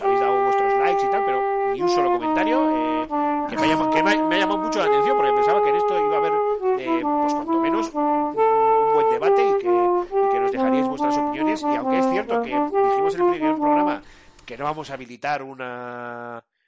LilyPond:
\new Staff \with { instrumentName = "saxophone" } { \time 4/4 \tempo 4 = 137 g'1 | f'4 dis'2 d'4 | dis'2. gis'4~ | gis'2. fis'8 e'8 |
d'4 e'4 d'4 a'4~ | a'4 g'4 f'4 g'4 | c'4 d'4 dis'8 d'8 c'4 | ais8 d'8 g'4 f'8 dis'8 d'4 | }